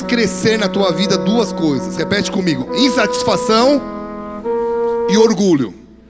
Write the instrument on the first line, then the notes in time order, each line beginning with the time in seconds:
bassoon
0.00 F#3
2.66 B3
3.54 G#3
4.42 A#3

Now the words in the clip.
crescer na tua vida duas coisas. Repete comigo: insatisfação e orgulho.